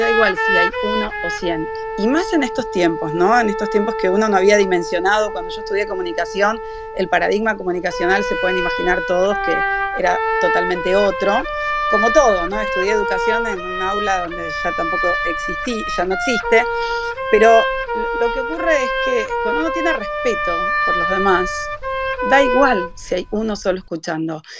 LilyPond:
\new Staff \with { instrumentName = "oboe" } { \time 4/4 \tempo 4 = 84 gis'8 a'8 b'8 gis'8 a'2~ | a'1~ | a'2. b'4~ | b'4 g'4 a'4 b'8 c''8 |
d''4. c''8 ais'4 dis''4 | d''2 dis''8 f''8 ais'4 | c''4 ais'4 c''4 ais'8 c''8 | d''2~ d''8 c''8 b'4 | }